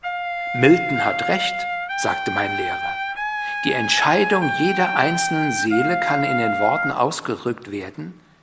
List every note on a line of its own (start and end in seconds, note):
0.03 1.89 F5
1.89 3.15 G5
3.15 4.41 G#5
4.41 5.67 G5
5.70 6.94 F5